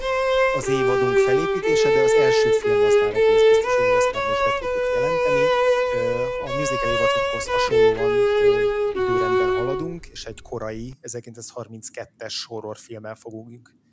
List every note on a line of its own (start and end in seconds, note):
0.00 0.62 C5
0.65 1.62 G4
1.62 2.61 A4
2.62 3.11 G#4
3.14 3.63 A4
3.63 4.12 B4
4.14 4.61 C#5
4.61 6.46 B4
6.46 7.45 C#5
7.46 7.70 B4
7.70 7.95 A4
7.97 8.94 G#4
8.94 9.93 F#4